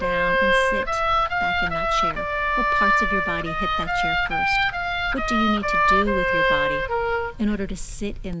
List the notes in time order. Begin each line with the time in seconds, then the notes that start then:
0.00 C5
0.86 E5
1.29 F5
1.70 E5
2.15 D5
3.44 D#5
3.86 F5
4.30 G5
4.72 F5
5.17 D#5
5.62 D5
6.06 C5
6.89 A#4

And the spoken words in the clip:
down and sit back in that chair. What parts of your body hit that chair first? What do you need to do with your body in order to sit in